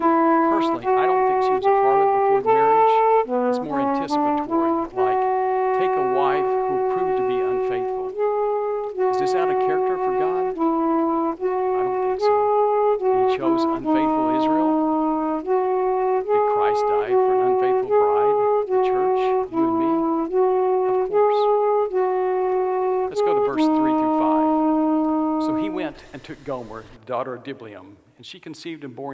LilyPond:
\new Staff \with { instrumentName = "saxophone" } { \time 4/4 \tempo 4 = 74 e'4 fis'4 g'4 a'4 | b8 cis'8 d'8 e'8 fis'2~ | fis'2 gis'4 fis'4~ | fis'4 e'4 fis'4 gis'4 |
fis'8 e'8 dis'2 fis'4 | gis'4 fis'4 gis'4 fis'4 | e'4 fis'4 gis'4 fis'4~ | fis'8 gis'8 dis'2. | }